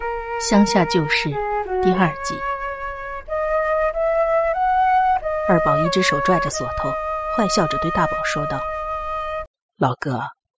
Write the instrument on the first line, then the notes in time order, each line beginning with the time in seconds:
flute
0.00 A#4
1.30 G#4
1.65 F#4
1.93 C#5
3.27 D#5
3.93 E5
4.53 F#5
5.21 D#5
5.84 C#5
6.52 D#5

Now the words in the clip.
《乡下旧事》第二集。二宝一只手拽着锁头，坏笑着对大宝说道：“老哥，